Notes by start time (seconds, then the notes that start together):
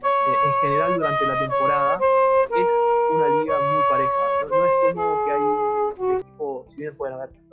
0.01 C#5
1.00 D#5
1.48 C#5
1.99 C5
2.49 A#4
3.46 C#5
4.49 C5
4.93 G#4
5.96 F#4